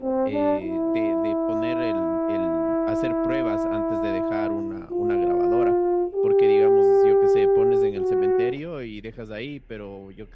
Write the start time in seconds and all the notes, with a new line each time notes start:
0.00 C4
0.31 D4
0.60 E4
4.90 F4
6.12 G4
7.94 F#4